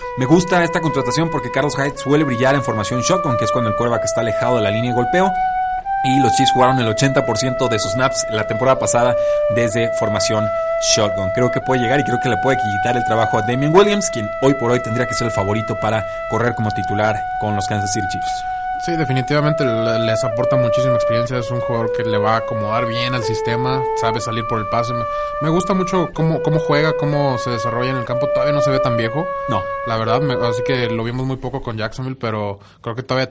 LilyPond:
\new Staff \with { instrumentName = "flute" } { \time 4/4 \tempo 4 = 62 b'2 cis''4 d''4 | e''4 fis''4 g''4 e''4~ | e''4 d''4 e''2 | fis''2 e''2~ |
e''4 fis''2. | e''4 d''4 cis''8 b'8 cis''4 | a'4 d''2 b'4 | cis''4 d''4 cis''4 b'4 | }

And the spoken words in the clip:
Me gusta esta contratación porque Carlos Hyde suele brillar en formación shotgun, que es cuando el quarterback está alejado de la línea de golpeo. Y los Chiefs jugaron el 80% de sus snaps la temporada pasada desde formación shotgun. Creo que puede llegar y creo que le puede quitar el trabajo a Damian Williams, quien hoy por hoy tendría que ser el favorito para correr como titular con los Kansas City Chiefs. Sí, definitivamente le- les aporta muchísima experiencia. Es un jugador que le va a acomodar bien al sistema, sabe salir por el pase. Me, gusta mucho cómo, cómo juega, cómo se desarrolla en el campo. Todavía no se ve tan viejo. No. La verdad, me- así que lo vimos muy poco con Jacksonville, pero creo que todavía